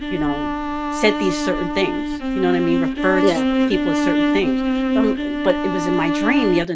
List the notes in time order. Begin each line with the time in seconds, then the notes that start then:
0.00 D4
2.20 C4
2.96 D4
3.32 C4
3.70 D4
4.41 C4
5.16 D4